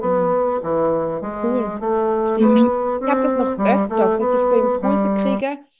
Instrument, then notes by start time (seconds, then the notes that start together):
bassoon
0.00 B3
0.62 E3
1.21 G#3
1.80 A3
2.40 B3
2.99 C4
3.57 G3
3.89 A3
4.19 B3
4.81 G3